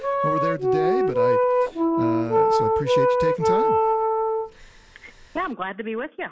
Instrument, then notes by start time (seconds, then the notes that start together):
saxophone
0.00 C#5
0.57 F#4
1.12 B4
1.72 E4
2.27 A4
2.84 B4
3.38 A4